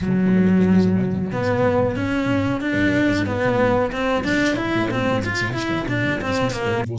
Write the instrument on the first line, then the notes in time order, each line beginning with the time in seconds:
cello
0.01 F#3
1.32 B3
1.96 C#4
2.61 D4
3.25 B3
3.91 C4
4.24 D4
4.56 E4
4.90 C4
5.24 F4
5.53 E4
5.88 D4
6.21 C4
6.52 A#3